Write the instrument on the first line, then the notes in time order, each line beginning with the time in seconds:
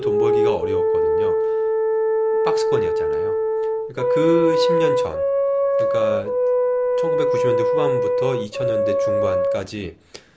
horn
0.00 G#4
0.59 A4
3.96 B4
5.10 C#5
6.24 B4
8.52 C#5